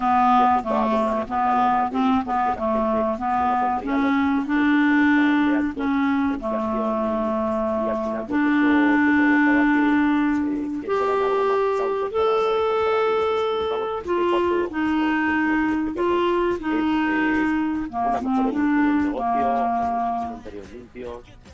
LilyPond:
\new Staff \with { instrumentName = "clarinet" } { \time 4/4 \tempo 4 = 94 b4 a4 b4 c'8 b8 | a4 b4 cis'4 d'4~ | d'4 cis'4 a2~ | a4 d'2.~ |
d'4 g'2 a'4~ | a'2 f'4 dis'4~ | dis'4 f'4 dis'2 | ais8 c'8 d'4 ais2 | }